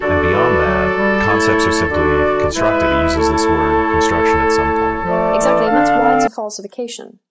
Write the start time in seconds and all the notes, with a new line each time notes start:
0.00 D3 F#4 A4 D5
0.30 E3
0.65 F#3
0.96 G3
1.25 A3 E4 C#5
1.87 D3 F#4 D5
2.51 G#3 E4 B4 E5
3.13 A3 A4 C#5
5.03 F3 A3 D5
5.39 E3
5.66 D3 D4 F5
5.99 C4